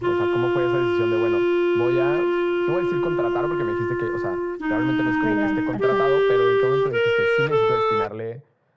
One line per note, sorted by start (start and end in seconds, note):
0.01 4.59 F4
4.59 5.75 D#4
5.78 6.91 G4
6.91 7.48 A#4
7.49 8.07 A4